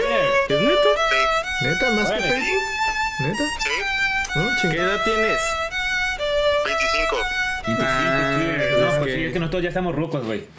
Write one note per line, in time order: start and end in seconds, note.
0.00 0.48 C#5
0.49 0.96 D5
0.96 1.43 E5
1.43 2.14 F#5
2.18 2.39 G5
2.39 3.33 A5
3.33 3.57 A#5
3.59 3.69 A5
3.69 3.79 B5
3.79 4.27 G5
4.28 4.76 F#5
4.76 5.70 E5
5.70 6.18 F#5
6.18 6.66 D5
6.67 7.14 E5
7.15 7.63 F#5
7.63 8.57 E5
8.57 9.05 D5